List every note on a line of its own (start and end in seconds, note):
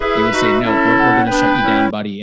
0.00 0.31 E4
0.00 0.30 G#4
0.00 0.64 B4
0.00 0.96 E5
0.31 0.63 D#4
0.31 0.63 F#4
0.63 1.27 C#4
0.63 1.27 E4
0.63 1.25 A4
0.97 1.25 F#5
1.25 1.61 B3
1.25 1.60 D4
1.25 1.89 B4
1.25 1.89 G5
1.60 1.91 C#4
1.60 1.91 E4